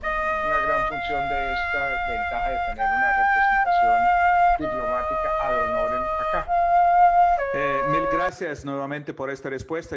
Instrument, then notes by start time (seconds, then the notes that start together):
flute
0.02 D#5
0.91 F5
2.78 G5
3.65 F5
4.59 D#5
6.47 F5
7.38 C#5